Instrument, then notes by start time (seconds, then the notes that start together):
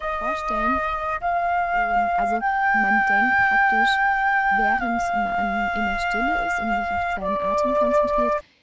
flute
0.00 D#5
1.21 F5
2.40 G5
4.79 F5
7.20 D5